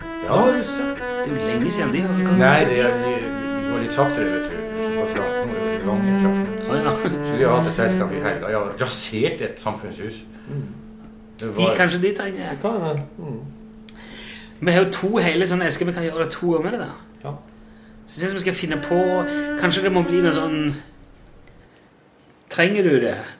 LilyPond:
\new Staff \with { instrumentName = "cello" } { \time 4/4 \tempo 4 = 93 e'8 d'8 cis'8 b8 a8 gis8 fis4 | b4 cis'4 d'4 a4 | b8 a8 g4 a4 d8 e8 | fis8 d8 a2.~ |
a1~ | a1~ | a1~ | a4 d'2 cis'4 | }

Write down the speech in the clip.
Ja, Ja. russ, ja. Det er jo lenge siden de har kommet. Nei, de, er- de, de går litt saktere, vet du, for det er såpass langt nord. Levanger-traktene. Å, ja. Så de har hatt et selskap i helga. Jeg har rasert et samfunnshus. Det De, kanskje de trenger Det kan hende. Mm. Vi har jo to hele sånne esker. Vi kan gjøre det to år med det der. Ja. Så jeg synes vi skal finne på Kanskje det må bli noe sånn Trenger du det?